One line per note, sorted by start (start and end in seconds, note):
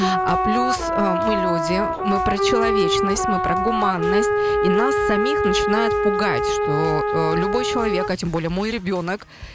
0.00 0.79 F#4
0.79 1.97 E4
1.99 2.36 F#4
2.36 3.15 G4
3.17 3.96 F#4
3.97 8.10 G#4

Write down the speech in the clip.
А плюс э, мы люди, мы про человечность, мы про гуманность, и нас самих начинает пугать, что э, любой человек, а тем более мой ребенок,